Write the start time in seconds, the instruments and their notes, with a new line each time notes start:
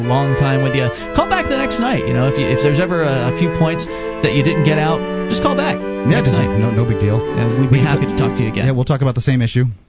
0.00 cello F4, viola G#4, violin B4 D5
0.49 violin A4, viola A4
0.96 cello G#3, viola E4, violin B4 E5
1.92 cello A3, violin A4 C5
2.88 cello E3, violin G#4 B4
3.85 cello A3, violin A4 C5
4.35 cello G3
4.81 cello F#3, viola D4, violin D5
5.79 cello G3, violin G4 B4
6.78 cello D3, violin A4
7.25 viola C4, violin F#4
7.72 cello G2, viola B3, violin D4 G4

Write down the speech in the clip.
long time with you, call back the next night. You know, if you, if there's ever a, a few points that you didn't get out, just call back. yeah no no big deal Uh, we'd be can happy ta- to talk to you again. Yeah, we'll talk about the same issue.